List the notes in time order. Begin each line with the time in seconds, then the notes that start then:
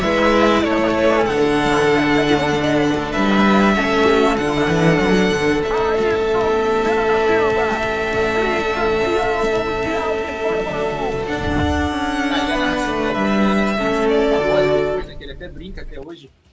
0.00 G#3 E4 B4 E5
0.63 A3 A4 C#5
1.25 D3 D4 F#5
3.11 G3 B4 E5
3.76 A3 C#4 A4
4.37 D3 D4 F#5
4.67 E3
5.00 F#3
5.30 D3
5.63 A3 C#4 E5
11.27 D4 F#5
11.91 C#4
12.49 B3 B4
12.85 A3
13.13 G3 E5
13.77 A3 C#4 A4
14.09 D5
14.38 D3 F#4